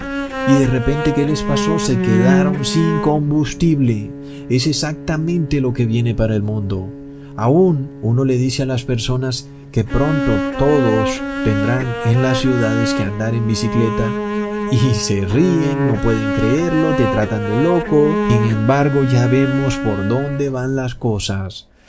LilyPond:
\new Staff \with { instrumentName = "cello" } { \time 4/4 \tempo 4 = 94 cis'8 c'8 ais4 gis4 fis4 | gis4 cis2.~ | cis1~ | cis2.~ cis8 cis'8~ |
cis'8 c'4 cis'4 ais8 c'8 cis'8~ | cis'8 gis2.~ gis8 | cis4 cis'4 c'4 ais4 | gis4 cis'2. | }